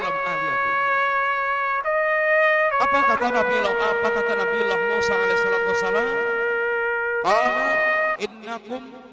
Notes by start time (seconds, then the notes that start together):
0.00 C#5
1.84 D#5
2.71 C#5
3.19 B4
3.65 A#4
7.28 D#5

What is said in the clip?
lam aliyatu. Apa kata Nabi Allah? Apa kata Nabi Allah Musa alaihissalatu wassalam? Qala innakum